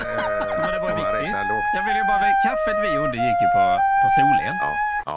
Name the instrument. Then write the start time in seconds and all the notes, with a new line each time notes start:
flute
0.00 D#5
1.24 G#5
1.87 G5
2.49 D#5
3.16 F5
3.76 G5
4.38 G#5